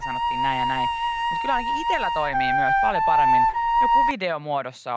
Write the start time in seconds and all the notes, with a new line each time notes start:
0.00 A#5
2.32 G5
2.93 A5
3.53 A#5